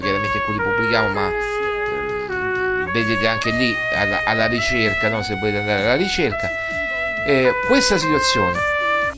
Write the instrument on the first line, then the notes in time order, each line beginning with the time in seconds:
trumpet
0.01 C#5
0.58 A#4
1.14 G#4
2.29 F#4
2.86 C#5
3.43 D#5
4.57 E5
5.14 F#5
6.30 E5
7.43 B4
8.01 C5
8.54 D5